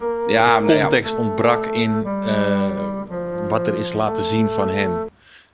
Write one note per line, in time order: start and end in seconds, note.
0.00 0.99 A#3
1.03 2.03 A3
2.03 3.05 G3
3.10 4.04 F3
4.04 5.06 A3